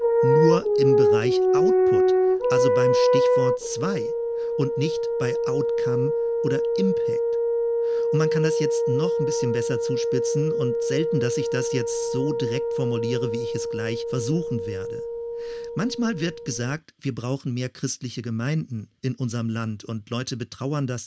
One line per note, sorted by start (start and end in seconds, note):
0.00 0.60 A#4
0.62 1.21 G#4
1.21 2.40 F#4
2.40 3.60 B4
3.61 16.79 A#4